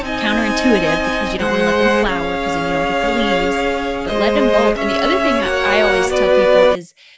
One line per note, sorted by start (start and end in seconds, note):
0.00 1.35 C4
0.00 1.36 D#4
0.00 1.37 D#5
0.00 1.38 G#5
1.37 2.06 G#3
1.37 5.40 G#4
1.37 2.05 C5
1.37 2.06 F#5
2.05 4.09 C#4
2.05 4.07 C#5
2.05 4.06 F5
4.06 4.75 G#3
4.06 4.75 C5
4.06 4.74 D#5
4.75 5.43 C#4
4.75 6.11 C#5
4.75 5.42 E5
5.40 6.09 A#3
5.40 6.75 F#4
5.40 6.10 F#5
6.09 6.75 B3
6.09 6.75 B4
6.09 6.75 D5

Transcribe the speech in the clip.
counterintuitive because you don't want to let them flower because then you don't get the leaves but let them bolt. And the other thing I, I always tell people is